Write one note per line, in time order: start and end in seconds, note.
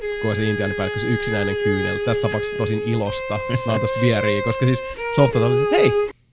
0.00 3.04 G#4
3.06 4.95 C5
4.96 5.33 A#4
5.33 6.09 G#4